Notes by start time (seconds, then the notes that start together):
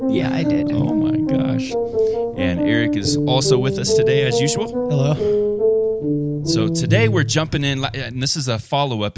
0.00 C4
0.43 D4
0.86 D#4
1.26 C4
1.70 A#3
1.93 A3
2.13 A#3
2.37 C4
2.56 D4
3.04 D3
3.43 G3
3.86 A3
4.29 A#3
4.72 B3
5.17 G#3
5.58 A3
6.00 D3
6.44 E3
6.86 A2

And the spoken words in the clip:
Yeah, I did. Oh my gosh! And Erik is also with us today, as usual. Hello. So today we're jumping in, and this is a follow up.